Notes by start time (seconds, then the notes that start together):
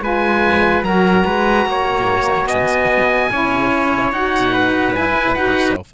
0.00 G#3 F4 B4 G#5
0.83 F#3 F#4 A#4 A#5
1.24 G#3 B4
1.65 A#3 C#5
2.46 B3 D#5 G#5
3.31 C#4 E4 C#5
4.12 D#4 F#4 F#5
4.52 B4
4.94 E4 G#5
5.34 D#4 F#4 F#5